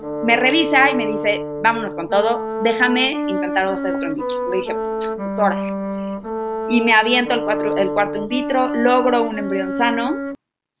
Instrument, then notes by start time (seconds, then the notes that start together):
bassoon
0.00 D3
2.08 A3
3.10 D4
3.63 C#4
4.18 B3
4.65 A3
5.17 G3
6.23 A3
7.23 D3
8.28 D4
9.31 C#4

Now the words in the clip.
Me revisa y me dice, vámonos con todo, déjame intentar hacer otro in vitro. Le dije, puta, pues órale. Y me aviento el, cuatro, el cuarto in vitro, logro un embrión sano,